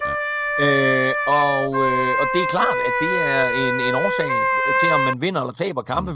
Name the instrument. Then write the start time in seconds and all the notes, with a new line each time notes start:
trumpet
0.00 D5
1.72 C5
2.57 B4
4.29 C5